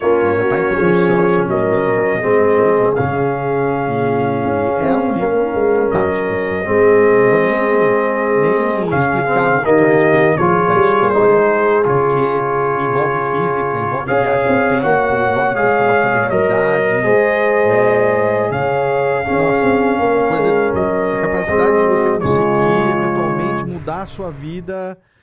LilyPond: <<
  \new Staff \with { instrumentName = "trumpet" } { \time 4/4 \tempo 4 = 81 cis''2 dis''2 | f''1 | dis''1 | f''4 dis''4 cis''4 c''4 |
cis''2. f''4 | fis''4 f''4 dis''2~ | dis''4 f''2. | dis''2 cis''2 | }
  \new Staff \with { instrumentName = "horn" } { \time 4/4 f'8 fis'8 gis'4 ais'4 gis'4~ | gis'2. ais'4~ | ais'4 gis'2.~ | gis'4 g'4 gis'2~ |
gis'2. cis''4~ | cis''2. c''4~ | c''4 cis''4 gis'4 ais'4~ | ais'4 gis'8 fis'8 f'2 | }
  \new Staff \with { instrumentName = "trombone" } { \time 4/4 cis'2. c'4 | cis'1~ | cis'4 c'2. | cis'8 c'8 ais4 f'4 dis'4 |
f'2. gis'4 | fis'4 gis'4 ais'4 gis'4~ | gis'2 cis'2~ | cis'4 c'4 gis2 | }
  \new Staff \with { instrumentName = "tuba" } { \time 4/4 ais4 f4 fis4 gis4 | cis2 cis'8 c'8 ais8 gis8 | fis4 gis2. | cis4 dis4 f8 g8 gis4 |
cis2. cis'8 c'8 | ais4 gis4 fis4 gis4~ | gis4 cis4 cis'8 c'8 ais8 gis8 | fis4 gis4 cis2 | }
>>